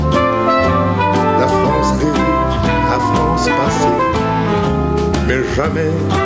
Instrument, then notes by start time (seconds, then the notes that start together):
trombone
0.00 C4
0.98 D4
1.99 E4
2.99 F4
3.49 E4
3.78 D4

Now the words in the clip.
La France rêvée, la France passée, mais jamais